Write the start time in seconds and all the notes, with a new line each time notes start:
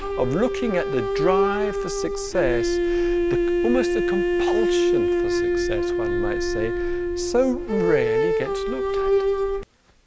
0.00 G4
2.33 F4
7.68 A4
8.45 G4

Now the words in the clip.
of looking at the drive for success, the, almost the compulsion for success, one might say, so rarely gets looked at.